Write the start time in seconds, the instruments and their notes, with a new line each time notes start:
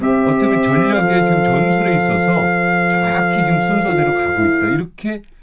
0.00 tuba C4, trombone G4, horn C5, trumpet E5
0.94 tuba F3, trombone A4, trumpet F5
3.87 tuba F4
4.35 tuba E4